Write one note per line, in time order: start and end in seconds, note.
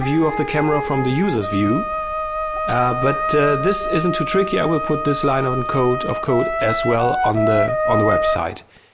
0.00 1.39 G#4
1.40 6.26 D#5
6.26 6.96 E5
6.97 7.32 F#5
7.34 7.67 E5
7.67 8.37 D#5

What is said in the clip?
view of the camera from the user's view. Uh, but uh, this isn't too tricky. I will put this line of code of code as well on the on the website.